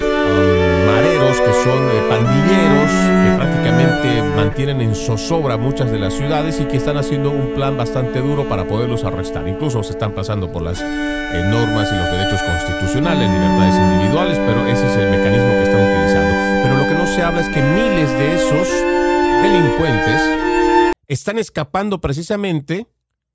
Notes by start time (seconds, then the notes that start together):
0.00 D4 F#4 A4 D5
0.57 C#4
1.13 B3 B4
1.69 A3
2.24 G3 C#4 A4 E5
2.83 F#3
3.41 E3 D4 F#5
3.95 D3
4.52 A3 C#4 E5
10.74 D4 F#5
13.02 F#3 A5
14.13 G3 B4 G5
17.52 C4 D#4 C5
18.67 D4 F4 A5
19.26 A#4
19.79 D#4 G5
20.39 F4 A5